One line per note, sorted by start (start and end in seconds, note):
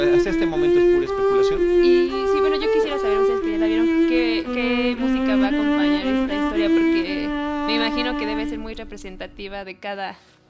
0.00 0.26 F4
0.27 0.53 E4
0.53 1.06 F4
1.06 1.56 G4
1.56 2.08 F4
2.10 2.61 G4
2.61 2.87 A4
2.89 3.41 G4
3.41 4.44 E4
4.44 4.97 B3
4.98 5.49 C4
5.49 6.01 D4
6.01 6.27 C4
6.29 6.53 D4
6.53 7.06 E4
7.06 8.62 D4